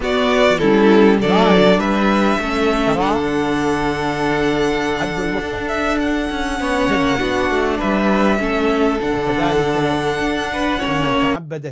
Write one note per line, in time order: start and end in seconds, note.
0.00 0.58 B3
0.00 0.59 B3
0.00 0.59 F#4
0.00 0.58 D5
0.58 1.21 G3
0.58 1.21 C#4
0.58 1.19 E4
0.58 1.18 A4
1.20 1.78 F#3
1.20 2.42 D4
1.20 1.79 A4
1.20 1.79 D5
1.78 2.38 G3
1.78 2.39 B4
1.78 3.00 E5
2.38 2.97 A3
2.38 2.99 C#4
2.38 6.60 A4
2.97 5.37 D3
2.97 6.58 D4
2.97 5.68 F#5
5.39 6.29 D4
5.68 5.98 E5
5.99 7.79 F#5
6.30 6.59 C#4
6.58 6.90 B3
6.58 7.17 C#4
6.58 7.19 C#5
6.90 7.20 A#3
7.17 7.50 B3
7.17 8.38 D4
7.17 7.78 F#4
7.50 7.79 A3
7.78 8.39 G3
7.78 8.38 B4
7.78 9.00 E5
8.38 8.99 A3
8.38 8.98 C#4
8.38 10.52 A4
9.00 10.19 D3
9.00 10.78 D4
9.00 11.36 F#5
10.19 10.79 D4
10.52 10.79 B4
10.78 11.36 C#4
10.78 11.36 C#5
10.84 11.36 A#3